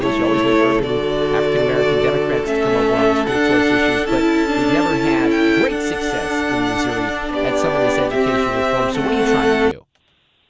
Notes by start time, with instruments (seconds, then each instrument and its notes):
0.00 cello A3, viola E4, violin A4 C#5
0.82 cello D3, viola F#4, violin D5
2.44 cello A3, viola C#4, violin E5
3.26 viola D4, cello D4, violin F#5
4.06 cello C#4, viola E4, violin A5
4.47 viola D4
4.89 viola E4
5.30 violin G5
5.68 cello D4, viola D4, violin F#5
7.30 cello B3, violin G4 D5
8.10 viola C4, cello C4, violin E5
8.93 cello A3, violin A4 F#5